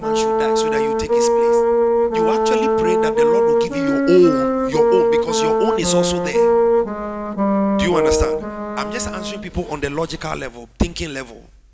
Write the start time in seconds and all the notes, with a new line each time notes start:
0.00 A3
1.07 A#3
2.10 A3
3.14 A#3
3.69 C#4
4.21 C4
4.71 A#3
5.26 A3
5.80 F3
6.32 A#3
6.84 G#3
7.35 G3
7.89 D#3
8.40 G#3